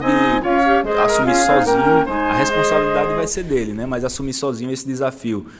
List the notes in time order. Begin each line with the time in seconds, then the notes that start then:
0.00 C4 D#4 D#5 G#5
0.40 C#4 F4 C#5 F5
0.65 G4
0.83 G#3 G#4 C5 D#5
1.07 A#4
1.23 C#4 F4 G#4 F5
1.46 C4 D#4
1.64 A#3 C#4 A#4 G5
2.05 G#3 D#4 C5 G#5
2.48 G#4 D#5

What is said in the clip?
de assumir sozinho, a responsabilidade vai ser dele, né? Mas assumir sozinho esse desafio.